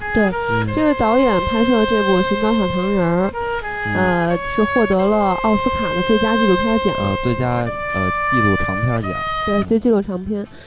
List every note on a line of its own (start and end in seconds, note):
0.00 0.31 G#4
0.31 0.64 A#4
0.67 3.33 C5
3.33 3.62 A#4
3.62 4.28 G#4
4.28 4.95 C#5
4.98 7.64 C5
7.65 8.98 D5
9.02 9.65 D#5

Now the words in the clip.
对，这个导演拍摄的这部寻找小糖人，呃，是获得了奥斯卡的最佳纪录片奖，呃，最佳呃纪录长片奖，对，就纪录长片，